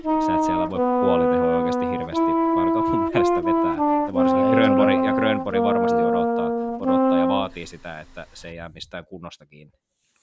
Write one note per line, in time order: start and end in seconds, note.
0.00 0.68 D#4
0.71 2.08 B3
2.09 3.10 E4
3.10 3.40 F4
3.40 3.74 E4
3.74 4.08 D4
4.10 5.46 C4
5.46 6.80 A#3
6.80 7.48 C4